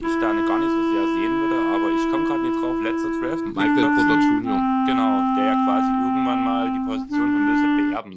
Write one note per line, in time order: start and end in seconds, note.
0.01 3.54 E4
3.54 4.41 D4
4.41 7.06 C4
7.08 7.97 D4